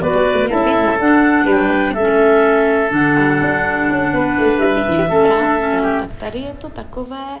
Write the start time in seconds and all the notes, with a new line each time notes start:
0.00 B3 F#4 B4 D5
0.47 C#4 E4 A4 E5
0.99 D4 F#5
1.45 G3 B4 G5
1.93 A3 C#4 A4 E5
2.88 D3 D4 F#5
3.40 D4
3.90 C#4
4.13 B3 B4
4.38 A3
4.57 G3 E5
4.87 E3
5.09 A3 C#4 A4
5.34 D4
5.58 C#4
5.82 G4